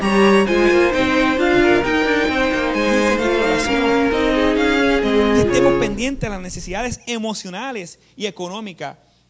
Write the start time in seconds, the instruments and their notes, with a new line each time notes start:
0.00 cello G3, viola G4, violin C#5 A#5
0.45 cello G#3, viola F4, violin C5 G#5
0.70 cello A#3
0.91 cello C4, viola D#4, violin G5
1.37 cello D4, viola F4, violin F5
1.62 violin A#4
1.84 cello D#4, viola D#4, violin G5
2.05 cello D4
2.28 cello C4, violin C5
2.53 cello A#3
2.73 cello G#3, violin G#5
3.18 cello A3, viola F4, violin F5
3.41 viola D#4
3.65 cello A#3, viola C#4, violin A#4
4.11 cello C4, viola D#4, violin D#5
4.34 violin G#4
4.56 cello C#4, violin F5
4.78 viola C#4
5.01 cello G#3, viola C4, violin D#5
5.43 cello C#3, viola F4, violin C#5